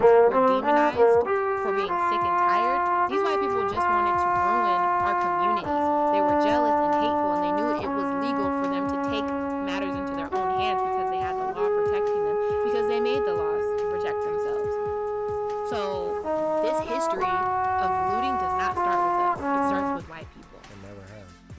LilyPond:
\new Staff \with { instrumentName = "trombone" } { \time 4/4 \tempo 4 = 96 ais8 c'8 d'8 ais8 g'4 f'4~ | f'4 g'4 f'2~ | f'4 d'2.~ | d'8 cis'2.~ cis'8~ |
cis'8 fis'2 gis'4.~ | gis'1~ | gis'2 dis'4 e'8 fis'8~ | fis'2 f'4 cis'4 | }